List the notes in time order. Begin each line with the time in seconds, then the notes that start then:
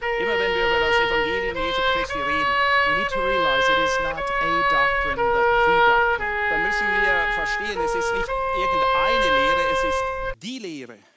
0.01 A#4
1.54 C5
2.08 C#5
3.10 C5
4.16 C#5
5.17 A#4
6.18 G#4
7.75 A#4
8.27 C5